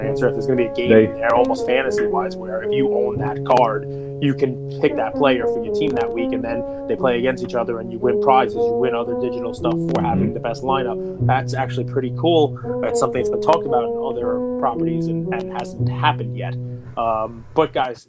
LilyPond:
\new Staff \with { instrumentName = "tuba" } { \time 4/4 \tempo 4 = 114 cis4 cis'4. c'8 ais8 gis8 | fis4 gis4 cis2~ | cis4~ cis16 cis'8 c'8 ais8 gis8 ais8 c'16~ | c'16 cis'4 fis2 gis8.~ |
gis16 ais4 b4 e4 cis8.~ | cis16 fis4 b,2~ b,8. | b8 ais8 gis4 ais4 b4 | e4 fis4 b,2 | }